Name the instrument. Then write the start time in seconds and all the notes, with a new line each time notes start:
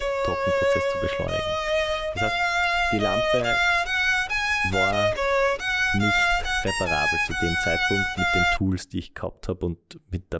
violin
0.00 C#5
1.28 D#5
2.16 F5
2.99 D#5
3.43 F5
3.85 F#5
4.29 G#5
4.72 F5
4.92 D#5
5.16 C#5
5.59 F#5
5.99 F5
6.44 F#5
6.66 A#5
6.86 G#5
7.31 F#5
8.17 F5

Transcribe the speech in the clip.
Trockenprozess zu beschleunigen. Das heißt, die Lampe war nicht reparabel zu dem Zeitpunkt mit den Tools, die ich gehabt habe und mit der